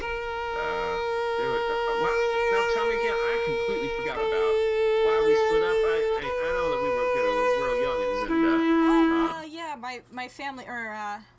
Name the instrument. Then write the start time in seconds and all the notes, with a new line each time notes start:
violin
0.00 A#4
4.14 A4
6.22 B4
8.28 E4